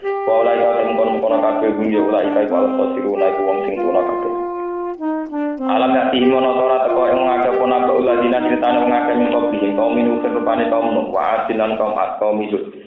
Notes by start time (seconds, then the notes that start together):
0.00 G4
1.25 D4
1.89 D#4
2.21 D4
2.49 C4
3.13 G4
3.72 F4
4.97 D#4
5.29 D4
5.58 C4
6.17 G4
6.82 F4
7.46 G4
8.04 F4
8.35 D#4
8.65 D4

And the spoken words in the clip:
Wa ulai ka tem kono kono kabeh hum ya ulai ka iku alas qasiruna iku wong sing tuna kabeh. Alam ya timo notora teko ing ngake pona ka uladina critane wong akeh min qablihim kaum minu rupane kaum nuh wa asilan kaum kaum isut